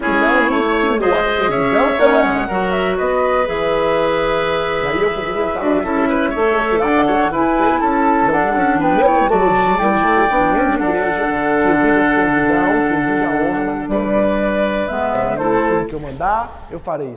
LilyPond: <<
  \new Staff \with { instrumentName = "flute" } { \time 4/4 \tempo 4 = 121 cis''2 dis''4 e''4 | fis''4. e''8 dis''4 e''4~ | e''1~ | e''4.~ e''16 fis''4 gis''4 a''16~ |
a''8. fis''4 g''4 a''4 g''16~ | g''4.~ g''16 fis''2~ fis''16~ | fis''1 | d''2 e''4 c''4 | }
  \new Staff \with { instrumentName = "oboe" } { \time 4/4 gis'4 cis''4 c''4 cis''4~ | cis''4 ais'4 b'2~ | b'2.~ b'8. a'16~ | a'16 b'8 cis''4 d''8 cis''8 b'4 a'16~ |
a'4.~ a'16 b'8 cis''8 d''4~ d''16~ | d''4.~ d''16 a'2~ a'16~ | a'1 | b'2. a'4 | }
  \new Staff \with { instrumentName = "clarinet" } { \time 4/4 e'2 gis'2 | cis'4 fis'2 gis'4~ | gis'2.~ gis'16 fis'8 e'16~ | e'8. a'2 e'4~ e'16~ |
e'8. d'4. e'8 fis'4 e'16~ | e'8. d'2.~ d'16~ | d'1~ | d'2 b4 e'4 | }
  \new Staff \with { instrumentName = "bassoon" } { \time 4/4 cis'4 a4 gis4 cis'4 | ais8 gis8 fis4 b4 e4~ | e2~ e8. e'8 d'8 cis'16~ | cis'8. a4 d'4 e'4 cis'16~ |
cis'8. d'8 cis'8 b4 fis4 g16~ | g16 a8 b8 cis'8 d'4 d4~ d16~ | d1 | g2 gis4 a4 | }
>>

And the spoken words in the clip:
que não ensinou a servidão pelo exemplo. E aí eu poderia entrar numa vertente aqui que eu ia pirar a cabeça de vocês de algumas metodologias de crescimento de igreja que exige a servidão, que exige a honra, mas não tem exemplo. É um tudo que eu mandar, eu farei.